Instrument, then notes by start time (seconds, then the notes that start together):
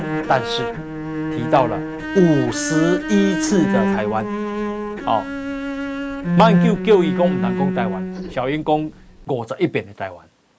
cello
0.00 D#3
0.24 A#3
0.76 D#3
1.99 D#4
2.51 D4
3.01 D#4
3.49 G3
3.97 G#3
4.99 C#4
6.24 F3
6.74 F#3